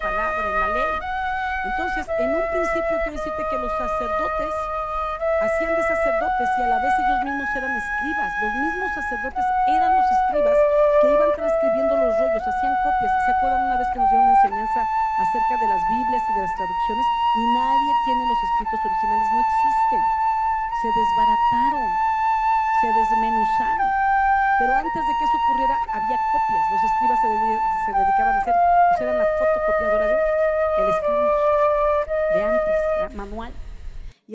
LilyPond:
\new Staff \with { instrumentName = "flute" } { \time 4/4 \tempo 4 = 58 dis''4 fis''4 e''4 dis''4~ | dis''4 e''4 fis''4 gis''4~ | gis''4 fis''4 d''4 e''4 | fis''4. g''8 a''2 |
ais''2 a''2 | ais''4 a''2 g''4 | ais''4 a''2 g''8 f''8 | dis''2 d''4 dis''4 | }